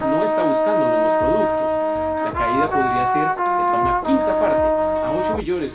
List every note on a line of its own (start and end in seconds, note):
0.00 2.34 D#4
2.34 2.68 F4
2.70 3.37 F#4
3.37 4.03 F4
4.03 5.37 D#4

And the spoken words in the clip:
no está buscando nuevos productos. La caída podría ser de hasta una quinta parte, a 8 millones